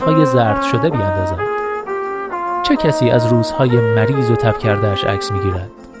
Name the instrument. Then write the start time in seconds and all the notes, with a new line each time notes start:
trombone
0.00 C4
0.44 C#4
0.92 D#4
1.37 G#4
1.86 G4
2.30 F4
2.75 D#4
3.69 A#4
4.13 G#4
4.62 G4